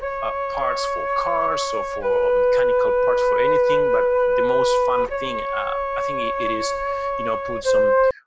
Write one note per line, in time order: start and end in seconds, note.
0.00 2.02 C#5
2.02 5.07 B4
5.09 7.63 C#5
7.64 8.11 C5